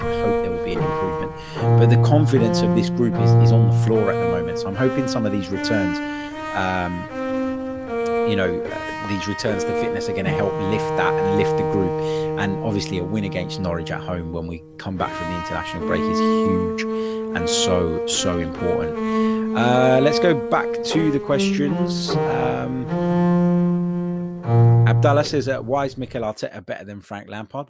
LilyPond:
\new Staff \with { instrumentName = "double bass" } { \time 4/4 \tempo 4 = 76 ais4 dis4 ais,4 f4 | ais,4 ais4 c'4 d'4 | dis'4 c'4 ais4 dis'4 | ais4 dis2.~ |
dis2. dis'4 | a2 ais4 c'8 ais8 | a4 ais4. gis8 g8 f8 | dis4 f2 ais,4 | }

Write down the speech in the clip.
I hope there will be an improvement, but the confidence of this group is is on the floor at the moment. So, I'm hoping some of these returns. Um, you know uh, these returns to fitness are going to help lift that and lift the group. And obviously a win against norwich at home when we come back from the international break is huge and so so important. Uh let's go back to the questions. Um Abdallah says, uh, why is Mikel Arteta better than Frank Lampard?